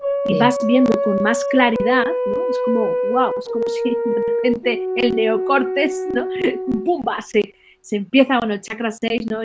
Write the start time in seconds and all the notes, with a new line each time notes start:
0.00 C#5
1.73 B4
3.46 A#4
4.63 F#4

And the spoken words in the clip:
y vas viendo con más claridad, ¿no? Es como, wow, es como si de repente el neocortes, ¿no? ¡Bumba! Se, se empieza con el chakra 6, ¿no?